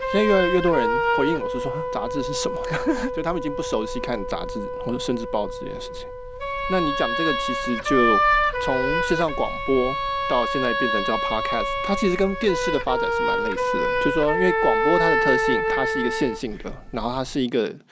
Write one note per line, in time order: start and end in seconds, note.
0.00 0.71 C5
0.71 1.39 A#4
1.39 6.39 B4
6.39 7.82 C#5
7.84 8.53 D5
8.53 9.24 B4
9.27 12.47 C#5
12.47 12.82 B4
12.87 13.56 A#4
13.56 14.26 B4
14.26 16.40 A4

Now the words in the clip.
现在越来越多人回应我是说杂志是什么，就他们已经不熟悉看杂志或者甚至报纸这件事情。那你讲这个其实就 从线上广播到现在变成叫 podcast，它其实跟电视的发展是蛮类似的。就是说，因为广播它的特性，它是一个线性的，然后它是一个